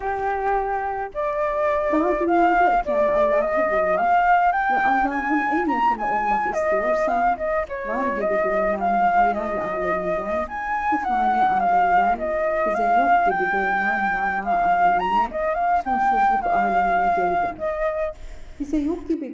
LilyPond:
\new Staff \with { instrumentName = "flute" } { \time 4/4 \tempo 4 = 106 g'2 d''2 | f''4 d''4 dis''4 f''4 | g''4 gis''4 ais''8 gis''4 dis''8~ | dis''8 f''8 dis''8 cis''4 dis''4 f''8~ |
f''8 dis''2 gis''4 fis''8~ | fis''8 f''4 dis''4 f''4 g''8~ | g''4. f''4 ais''8 dis''8 f''8 | g''4 f''2 dis''4 | }